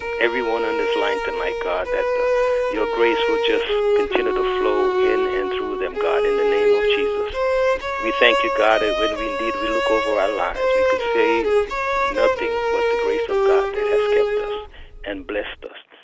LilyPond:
\new Staff \with { instrumentName = "violin" } { \time 4/4 \tempo 4 = 131 ais'1 | b'2 ais'2 | gis'4 fis'2.~ | fis'4 gis'2. |
c''4 cis''2 dis''4 | cis''2. c''4 | ais'4 gis'8 cis''4 c''8 ais'4~ | ais'4 g'4 gis'2 | }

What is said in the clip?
everyone on this line tonight, God, that the, your grace will just continue to flow in and through them, God, in the name of Jesus. We thank you, God, that when we indeed we look over our lives, we could say nothing but the grace of God that has kept us and blessed us.